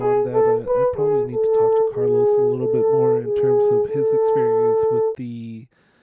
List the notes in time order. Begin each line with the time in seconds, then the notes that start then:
0.00 G#4
0.31 A4
0.66 B4
0.95 G#4
1.31 A4
1.92 G#4
2.58 A4
3.23 G#4
3.87 A4